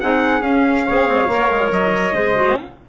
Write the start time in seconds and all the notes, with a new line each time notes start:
0.00 C4 D#4 G#4 F#5
0.40 C#4 F5
0.86 G#4 C#5
1.08 C4
1.27 A#3 A#4
1.49 G#3
1.71 F#3 D#5
2.12 G#3 G#4 C5
2.35 F#4